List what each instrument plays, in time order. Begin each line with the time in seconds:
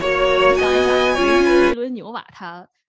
0.00 cello A#3, viola F#4, violin C#5
0.56 cello B3, violin D#5 G#5
1.14 cello C#4, viola F4, violin C#5
1.45 violin B4